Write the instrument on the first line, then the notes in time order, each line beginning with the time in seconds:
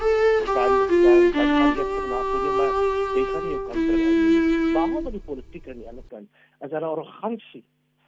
viola
0.00 A4
0.46 G4
0.88 F4
1.33 D4
1.75 G4
3.74 E4